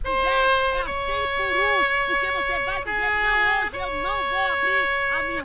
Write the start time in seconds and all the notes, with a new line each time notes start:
0.04 C5
0.85 C#5
2.85 G#4
3.72 C#5